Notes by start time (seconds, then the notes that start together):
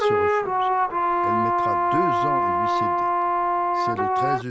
0.00 G#4
0.45 F#4
0.90 F4
3.97 F#4